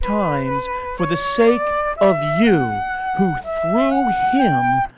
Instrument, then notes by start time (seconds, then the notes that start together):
flute
0.01 B4
0.98 C#5
1.45 D5
1.96 E5
2.44 F#5
3.44 E5
3.90 F#5
4.38 G5